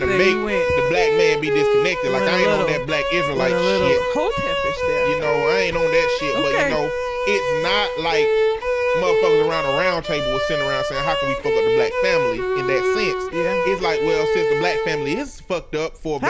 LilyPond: \new Staff \with { instrumentName = "violin" } { \time 4/4 \tempo 4 = 126 fis'4 b'4 a'4 gis'4 | b'2 cis''4 b'4~ | b'4 cis''4 b'4 ais'4 | b'4 cis''4 b'2~ |
b'4 a'4 b'4 a'4 | cis''4 d''2 cis''4 | a'4 b'4 fis'2 | b'4 a'2. | }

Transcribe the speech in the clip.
to make went- the black man be disconnected. Like I ain't little- on that black Israelite a shit. hotepish there. You know, I ain't on that shit. But you know, it's not like motherfuckers around the round table was sitting around saying, How can we fuck up the black family in that sense? Yeah. It's like, well, since the black family is fucked up for How